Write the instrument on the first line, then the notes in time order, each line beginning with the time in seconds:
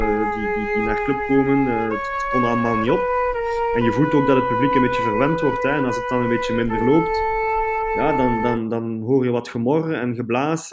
flute
0.00 G#4
1.90 C#5
2.86 B4
3.33 A#4
3.80 B4
6.68 A4